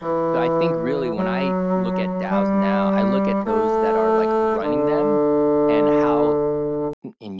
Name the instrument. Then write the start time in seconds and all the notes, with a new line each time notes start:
bassoon
0.01 E3
1.16 F#3
2.29 G3
3.45 A3
4.60 D3